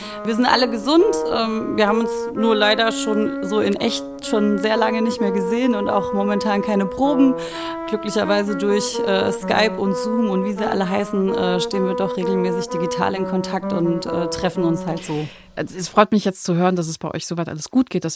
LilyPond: \new Staff \with { instrumentName = "bassoon" } { \time 4/4 \tempo 4 = 128 gis4 cis4 dis4 gis4 | ais4 c'4 cis'2 | cis4 cis'4 b4 ais4 | b2. e4 |
e'4. dis'8 cis'8 b8 ais4 | fis4 b4. a8 gis4 | ais4 b4 ais4 b4 | fis4 g8 fis8 e4 fis4 | }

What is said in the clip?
Wir sind alle gesund. Ähm, wir haben uns nur leider schon so in echt schon sehr lange nicht mehr gesehen und auch momentan keine Proben. Glücklicherweise durch äh, und Zoom und wie sie alle heißen, äh, stehen wir doch regelmäßig digital in Kontakt und äh, treffen uns halt so. Es freut mich jetzt zu hören, dass es bei euch soweit alles gut geht, dass